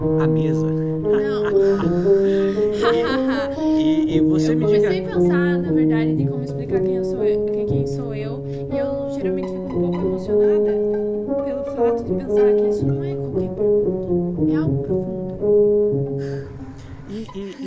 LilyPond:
\new Staff \with { instrumentName = "tuba" } { \time 4/4 \tempo 4 = 117 dis2 gis4 g8 f8 | g4 gis8 ais8 c'8 cis'8 dis'4 | dis4 gis8 fis8 f4 dis4 | cis4 fis4 gis4 cis4~ |
cis4 cis'4 fis4 f8 fis8 | gis2 cis'4 ais8 fis8 | gis4 cis4 fis8 gis8 fis8 f8 | dis8 cis8 fis4 gis4 cis4 | }